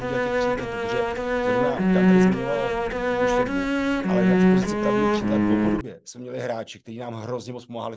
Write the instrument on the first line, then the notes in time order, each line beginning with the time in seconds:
cello
0.00 B3
0.58 A#3
1.16 B3
1.78 F#3
2.33 A#3
2.91 B3
3.46 C#4
4.04 F#3
4.65 G#3
5.21 G#2